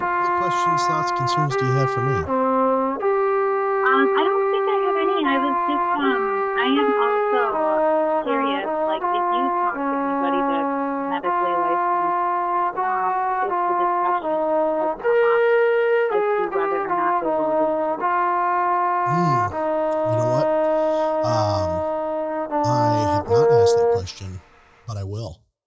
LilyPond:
\new Staff \with { instrumentName = "trombone" } { \time 4/4 \tempo 4 = 80 f'2 g'4 c'4 | g'2. f'4 | g'4 gis'4 dis'4 cis'8 dis'8 | f'4 cis'2 f'4~ |
f'4 fis'4 f'4 dis'4 | ais'4. gis'8 g'8 f'8 dis'4 | f'2 dis'2~ | dis'2 d'4 ais4 | }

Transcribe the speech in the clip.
what questions, thoughts, concerns do you have for me? Um, I don't think I have any. I was just um I am also curious, like if you've talked to anybody that's medically licensed, um, if the discussion has come up as to whether or not they will renew. Hmm. You know what? Um I have not asked that question, but I will.